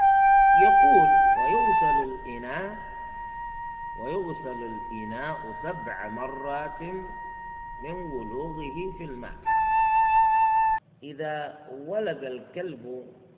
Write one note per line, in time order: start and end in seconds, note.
0.00 1.35 G5
1.35 2.02 A5
2.02 9.44 A#5
9.45 10.78 A5